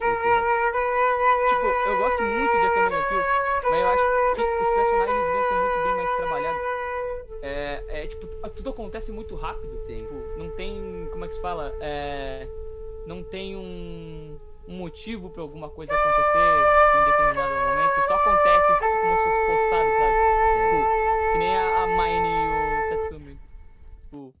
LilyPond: \new Staff \with { instrumentName = "flute" } { \time 4/4 \tempo 4 = 83 ais'4 b'2 ais'4 | cis''4 b'4 ais'4 b'4~ | b'2 a'2~ | a'1~ |
a'1~ | a'2 d''2 | cis''4 d''4 a'2~ | a'1 | }